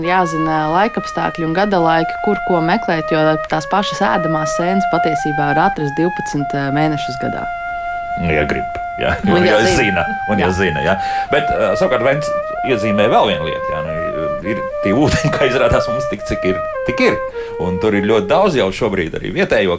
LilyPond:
\new Staff \with { instrumentName = "flute" } { \time 4/4 \tempo 4 = 104 cis''4 dis''2 f''4~ | f''4 dis''4 cis''4 dis''4 | f''4 g''4 gis''4 f''4~ | f''1 |
g''2 gis''4 g''8 f''8 | dis''4 d''8 dis''16 f''16 d''4 c''4 | dis''8 d''8 c''8 d''8 dis''4 d''4 | dis''4 c''4 ais'4 gis'4 | }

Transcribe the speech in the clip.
ir jāzina laikapstākļi un gada laiki, kur ko meklēt, jo tās pašas ēdamās sēnes patiesībā var atrast 12 uh, mēnešus gadā. Ja grib. Ja, un, ja zina. zina, un jā. ja zina ja. Bet uh, savukārt Vents iezīmē vēl vienu lietu. Ja, nu, ir tie ūdeņi, kā izrādās mums tik, cik ir, tik ir. Un tur ir ļoti daudz jau šobrīd arī vietējo,